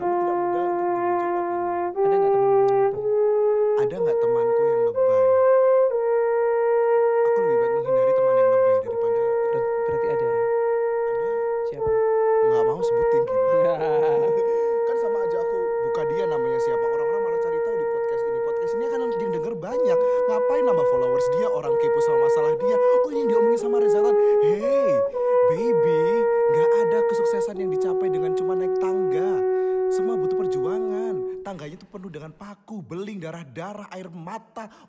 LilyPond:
\new Staff \with { instrumentName = "horn" } { \time 4/4 \tempo 4 = 61 f'2 g'4 gis'4 | ais'4 c''4 ais'2 | c''4 ais'2. | a'4 ais'8 c''8 ais'2~ |
ais'1 | b'2 ais'4 b'8 ais'8 | gis'4 cis''8 b'8 ais'2 | fis'1 | }